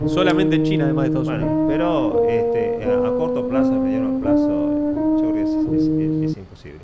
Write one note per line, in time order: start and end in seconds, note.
0.00 1.40 D#3
1.41 2.11 D#4
2.11 2.81 A#3
2.84 3.51 B3
3.51 4.21 C4
4.24 4.95 D4
4.95 5.66 D#4
5.67 6.34 D#3